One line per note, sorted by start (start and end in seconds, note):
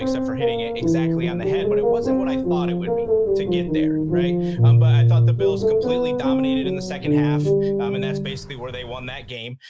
0.00 0.40 C4
0.40 0.80 A#3
0.82 1.21 E3
1.21 1.42 F3
1.42 1.62 G3
1.62 1.82 G#3
1.82 2.02 A#3
2.05 2.44 C4
2.44 2.85 F3
2.86 3.06 A#3
3.06 3.26 A3
3.26 3.46 G3
3.47 3.67 F3
3.67 4.08 D#3
4.10 4.57 F3
4.57 5.38 A#2
5.39 5.59 G3
5.61 5.82 A3
5.83 6.22 B3
6.22 6.63 C4
6.63 7.04 F#3
7.04 7.43 D3
7.43 8.25 G3